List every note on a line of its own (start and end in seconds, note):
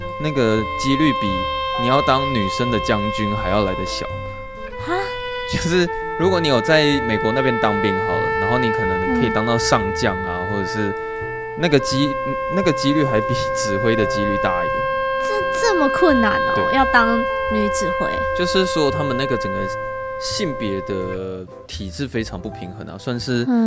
0.00 4.71 C5
4.71 5.85 B4
5.85 11.73 A4
11.77 21.18 C5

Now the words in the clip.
那个几率比你要当女生的将军还要来得小。哈，就是如果你有在美国那边当兵好了，然后你可能你可以当到上将啊，或者是。那个机那个几率还比 指挥的几率大一点，这这么困难哦？要当女指挥，就是说他们那个整个性别的体制非常不平衡啊，算是